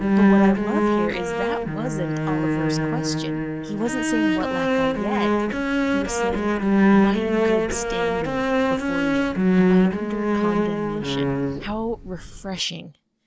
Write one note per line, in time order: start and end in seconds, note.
0.00 0.55 G3
0.56 1.11 G#3
1.12 1.66 A#3
1.66 3.86 D#3
3.86 4.41 D#4
4.41 4.95 C4
4.95 5.50 G#3
5.52 6.05 C#4
6.05 6.33 A#3
6.35 6.61 G#3
6.61 7.14 G3
7.14 7.69 A3
7.71 8.24 A#3
8.24 8.79 C4
8.79 9.34 C#4
9.36 9.91 F#3
9.91 11.01 G#3
11.01 11.56 C#3